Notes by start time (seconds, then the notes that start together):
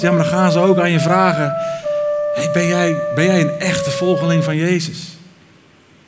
0.00 D5
0.93 E5
1.83 D5
3.62 C#5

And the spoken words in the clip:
Ja, maar dan gaan ze ook aan je vragen: hey, ben, jij, ben jij een echte volgeling van Jezus?